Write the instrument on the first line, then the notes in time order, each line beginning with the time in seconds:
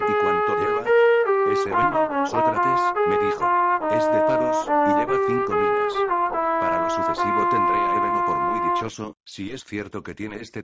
trombone
0.00 G#4
0.85 A#4
1.25 G4
1.73 F4
1.92 D#4
2.10 C#4
2.35 D#4
2.55 F4
2.95 G#4
3.40 F4
3.81 D#4
4.67 D4
5.07 G4
5.50 G#4
5.94 G4
6.09 F4
6.33 E4
7.17 F4